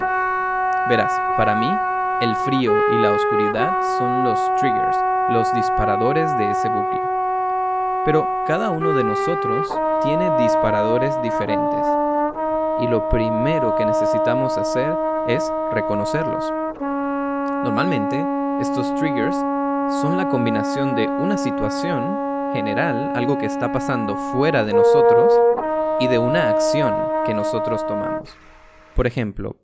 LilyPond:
\new Staff \with { instrumentName = "trombone" } { \time 4/4 \tempo 4 = 68 fis'2. gis'4 | fis'1~ | fis'2 g'4 dis'4~ | dis'4 d'4 dis'2~ |
dis'2. cis'4~ | cis'1~ | cis'1 | ais4 dis'2. | }